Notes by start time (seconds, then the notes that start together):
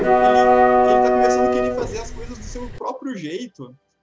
0.00 B3 F#4 D#5